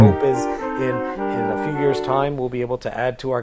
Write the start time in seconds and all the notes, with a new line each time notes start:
0.00 D#4 G4 A#4
0.31 D4 F4
0.57 C4 D#4 A4 C5
0.87 F#4
1.15 G3 D4 G4 A#4
1.70 D3 F#4 A4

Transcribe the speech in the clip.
hope is in in a few years' time we'll be able to add to our